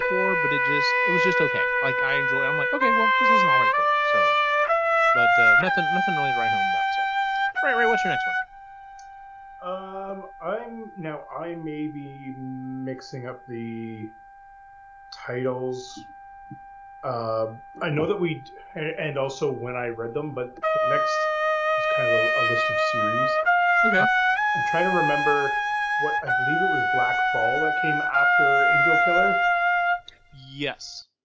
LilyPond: \new Staff \with { instrumentName = "trumpet" } { \time 4/4 \tempo 4 = 64 b'2. c''4 | d''4 e''8 f''8 g''2 | fis''4 g''2.~ | g''1~ |
g''1~ | g''2 dis''2~ | dis''4 f''8 fis''8 gis''2 | fis''2 f''2 | }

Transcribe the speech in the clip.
for, but it just it was just okay. Like I enjoy. I'm like okay, well this was an alright book. So, but uh, nothing nothing really to write home about. So, all right, Ray, what's your next one? Um, I'm now I may be mixing up the titles. Uh, I know that we, and also when I read them, but the next is kind of a, a list of series. Okay. Uh, I'm trying to remember what I believe it was Black Fall that came after Angel Killer. Yes.